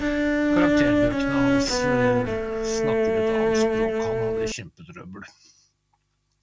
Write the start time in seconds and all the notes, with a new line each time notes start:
0.00 D4
1.11 C#4
1.69 B3
2.25 A3